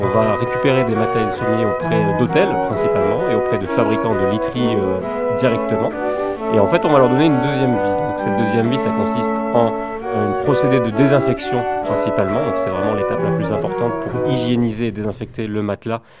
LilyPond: <<
  \new Staff \with { instrumentName = "flute" } { \time 4/4 \tempo 4 = 132 dis''4. e''8 fis''4 dis''4 | gis''4 fis''4 e''4 dis''4 | cis''4 dis''8 cis''8 b'4 e''4~ | e''4 d''4 e''4 fis''4~ |
fis''2 g''4 e''4~ | e''2 fis''4 d''4 | e''4 fis''4 e''2 | d''4 cis''8 d''16 e''16 cis''4 b'4 | }
  \new Staff \with { instrumentName = "saxophone" } { \time 4/4 b'2 cis''4 b'4~ | b'4 ais'4 b'2 | ais'4 b'4 fis'4 b'4~ | b'8 a'8 fis'8 d'8 a'2~ |
a'4 b'2 a'4~ | a'2 cis''4 b'4 | a'8 g'8 fis'4 b'4 cis''4~ | cis''8 b'4 ais'16 gis'16 ais'4 fis'4 | }
  \new Staff \with { instrumentName = "horn" } { \time 4/4 fis'1 | e'8 dis'8 cis'4 gis'4 fis'4 | e'4 fis'8 e'8 dis'8 cis'8 b4 | cis'4 d'8 g'8 cis'4 d'4~ |
d'2. cis'4~ | cis'2 fis'2 | e'4 d'2 cis'4 | d'8 fis'8 g'8 cis'8 fis'8 e'8 dis'4 | }
  \new Staff \with { instrumentName = "double bass" } { \time 4/4 b,4 b4 ais4 b4 | e4 fis4 gis8 ais8 b4 | cis'4 b4 a4 gis4 | a4 b4 a4 d'4 |
cis'4 b4 g4 a4~ | a2 ais4 b4 | cis'4 d'4 gis4 ais4 | b4 e4 fis4 b,4 | }
>>